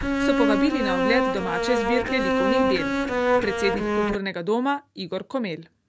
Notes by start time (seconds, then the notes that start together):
0.01 C#4
0.69 C4
1.37 A#3
2.07 C4
2.77 C#4
3.08 B3
3.43 A#3
3.78 G#3